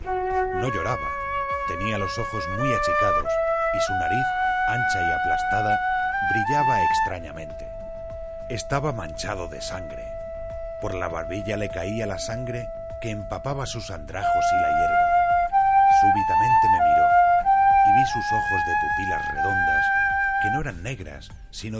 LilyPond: \new Staff \with { instrumentName = "flute" } { \time 4/4 \tempo 4 = 93 fis'4 cis''2. | d''4 e''4 fis''2~ | fis''4. g''8 a''4 e''4~ | e''1~ |
e''1~ | e''2 f''2 | g''4 a''4 f''4 g''4 | gis''2 g''2 | }